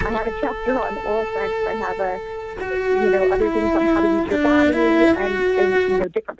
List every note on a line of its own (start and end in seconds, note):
0.00 2.57 A4
2.59 3.39 F#4
3.39 4.25 E4
4.31 4.73 D4
4.73 5.14 E4
5.14 6.00 F#4